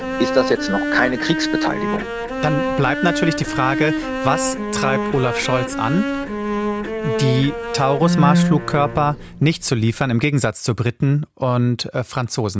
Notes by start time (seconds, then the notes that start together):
0.00 C4
0.56 D4
1.14 D#4
1.71 G#3
2.02 A#3
2.29 C4
2.83 D4
3.44 D#4
4.01 C4
4.56 G#3
5.13 A#3
5.43 C4
5.69 C#4
6.27 G#3
6.86 A3
7.44 A#3
8.01 F3
8.56 A#2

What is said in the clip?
ist das jetzt noch keine Kriegsbeteiligung. Dann bleibt natürlich die Frage, was treibt Olaf Scholz an, die Taurus-Marschflugkörper nicht zu liefern, im Gegensatz zu Briten und äh, Franzosen.